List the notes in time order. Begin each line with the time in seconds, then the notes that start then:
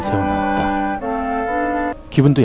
0.00 G3 D4 B4 G5
0.98 A3 C4 A4 F5
1.45 B3 D4